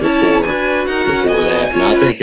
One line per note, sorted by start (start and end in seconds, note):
0.00 0.42 C#4
0.00 0.43 E4
0.00 0.44 C#5
0.00 0.42 A5
0.42 0.87 D4
0.42 1.71 F#4
0.42 0.88 B4
0.42 0.85 G#5
0.86 1.06 D#4
0.86 1.26 A#4
0.86 1.27 F#5
1.06 1.27 C#4
1.26 1.70 B3
1.26 1.69 D#5
1.26 2.12 G#5
1.72 2.12 C#4
1.72 2.12 F4
1.72 1.93 C#5
1.94 2.12 B4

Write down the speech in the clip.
before before that. And I think